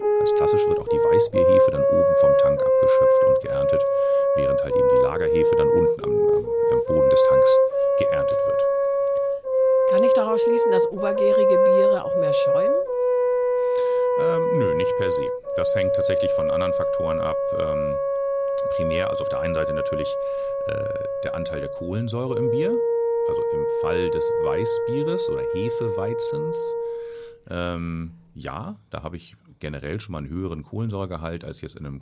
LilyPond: \new Staff \with { instrumentName = "horn" } { \time 4/4 \tempo 4 = 70 gis'4 ais'8 c''8 cis''4 c''4 | cis''4. b'8 ais'4 gis'8 ais'8 | c''4 cis''2 c''4 | ais'8. cis''16 c''4 cis''4 b'4~ |
b'2 cis''2~ | cis''1~ | cis''2 ais'2~ | ais'1 | }